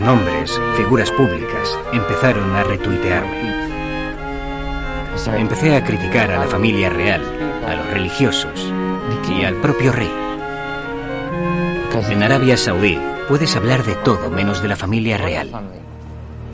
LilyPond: <<
  \new Staff \with { instrumentName = "oboe" } { \time 4/4 \tempo 4 = 130 dis''4 d''4 c''4 d''8. dis''16 | f''4 dis''4 f''4 g''4 | gis''4 f''2~ f''8 fis''16 f''16 | fis''8 gis''4 dis''4 cis''4 dis''8 |
f''8 fis''4 f''4 dis''4.~ | dis''8 cis''4 dis''4 f''4~ f''16 fis''16~ | fis''8 gis''4. fis''2 | f''4 dis''2 f''4 | }
  \new Staff \with { instrumentName = "flute" } { \time 4/4 g'8 a'8 ais'4 c''4 ais'4 | d''4 c''4 ais'2 | gis'2. ais'4~ | ais'8 gis'8 ais'8 b'4 ais'8 gis'8 fis'8 |
gis'8 a'8 gis'4. ais'4 gis'8~ | gis'8 ais'4 gis'2 ais'8 | c''4. cis''8 dis''4 ais'8 gis'8~ | gis'8 cis''4. c''4 cis''4 | }
  \new Staff \with { instrumentName = "viola" } { \time 4/4 c'4 f'2~ f'8 g'8 | gis'4 g'4 f'4 dis'4~ | dis'4 cis'2.~ | cis'4. gis'8 fis'8 f'4 dis'8~ |
dis'4. cis'2 c'8~ | c'8 f'4 dis'4 cis'4.~ | cis'8 f'4. dis'8 f'8 fis'8 dis'8 | f'8 fis'16 gis'16 ais'4 gis'2 | }
  \new Staff \with { instrumentName = "cello" } { \time 4/4 c'4 ais4 a4 ais4 | b4 c'4 d'4 dis'4 | c'4 cis'4. c'8 ais8 gis8 | fis8 f8 fis8 gis4 ais4 b8~ |
b8 c'4 cis'4 fis4 gis8~ | gis8 ais4 c'4 cis'4 ais8~ | ais8 f4 ais8 c'8 cis'8 dis'8 c'8 | cis'8 ais8 fis8 dis8 gis4 cis4 | }
>>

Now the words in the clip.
nombres, figuras públicas, empezaron a retuitearme. Empecé a criticar a la familia real, a los religiosos y al propio rey. En Arabia Saudí puedes hablar de todo menos de la familia real.